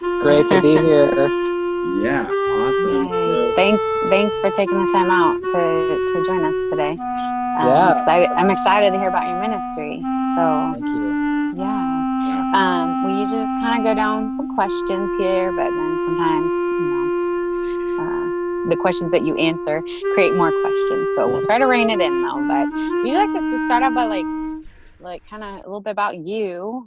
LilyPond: \new Staff \with { instrumentName = "clarinet" } { \time 4/4 \tempo 4 = 78 f'2. g'4 | a'2 f'4 fis'4~ | fis'4 b2.~ | b4 c'4 d'4 c'4~ |
c'2. f'4~ | f'1~ | f'2 g'2 | gis'8 f'8 d'8 dis'16 f'16 dis'2 | }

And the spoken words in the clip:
Great to be here. Yeah, awesome. So, thanks, thanks for taking the time out to to join us today. Um, yeah, excited, I'm excited to hear about your ministry. So thank you. Yeah. yeah. Um, we usually just kind of go down some questions here, but then sometimes, you know, uh, the questions that you answer create more questions. So we'll try to rein it in though. But we like to just start out by like, like kind of a little bit about you.